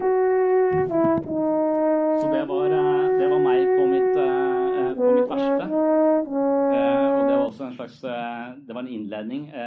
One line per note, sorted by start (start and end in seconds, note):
0.00 0.89 F#4
0.89 1.20 E4
1.26 2.47 D#4
2.47 4.96 F#4
4.96 5.27 B3
5.30 5.61 C#4
5.62 6.24 D#4
6.24 7.49 C#4